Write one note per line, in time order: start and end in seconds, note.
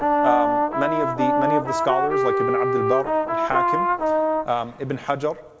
0.00 0.71 D4
0.71 1.17 E4
1.17 1.64 D4
1.66 1.87 E4
1.87 2.10 F#4
2.10 3.04 G4
3.05 3.27 D#4
3.27 3.51 E4
3.52 3.99 F4
3.99 4.46 D#4